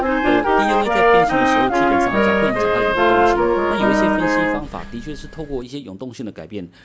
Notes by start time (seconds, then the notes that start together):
0.00 C4 D#4 C5 G#5
0.22 D4 F4
0.43 D#4 G4 A#4 G5
0.64 G#4 C5
0.84 A#3 A#4 D5 F5
1.25 C4 D#4 D#5 G5
1.68 C#4 F4 G#4 F5
1.90 C#5
2.11 G3 A#4 D#5
2.52 G#3 G#4 C5
2.94 A3 F4 F5
3.35 A#3 A#4 C#5
3.56 G#3
3.77 G3 D#4 D#5
4.19 G#3 G#4 C5